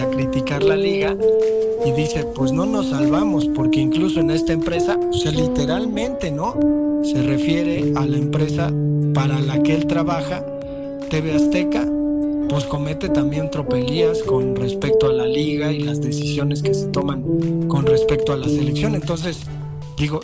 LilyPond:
\new Staff \with { instrumentName = "tuba" } { \time 4/4 \tempo 4 = 101 c'4 g4 a4 ais4 | c'4 d'4 dis'4 e'4 | f'4 b4 cis'4 d'4~ | d'4 d2. |
d'4 cis'2 d'4~ | d'4 cis'4 d'8 cis'8 b8 a8 | g4 a4 d2 | g8 fis8 e4 a4 d4 | }